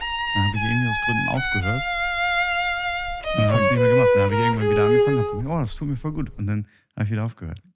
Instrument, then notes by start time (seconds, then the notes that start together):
violin
0.00 A#5
0.54 G#5
1.36 F#5
1.62 F5
3.23 D#5
3.50 C#5
3.76 B4
4.29 A#4
4.60 G#4